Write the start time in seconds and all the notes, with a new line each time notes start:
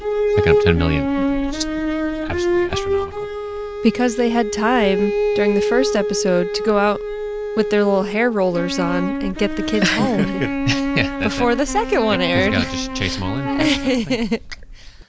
0.00 G#4
0.76 C#4
1.52 D#4
2.31 F4
2.71 G4
3.11 G#4
8.53 C#4
9.35 D#4
10.09 C#4
11.65 C4
13.22 C#4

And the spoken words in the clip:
picking up 10 million just absolutely astronomical. because they had time during the first episode to go out with their little hair rollers on and get the kids home Yeah, before the second one You aired. got to just chase them all in. Yeah, that's the thing.